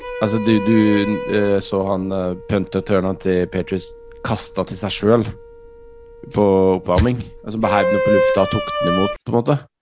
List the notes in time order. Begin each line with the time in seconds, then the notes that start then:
0.00 B4
1.56 A#4
7.62 C5
8.37 D5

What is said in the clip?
Altså, du, du eh, så han uh, punter-turneren til Patriots kasta til seg sjøl på oppvarming. Altså heiv den opp i lufta og tok den imot, på en måte.